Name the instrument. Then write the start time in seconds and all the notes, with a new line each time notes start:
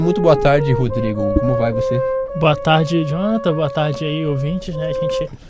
horn
0.00 G#4
0.56 A#4
0.88 C5
1.14 C#5
1.71 C5
2.27 C#5
4.71 C5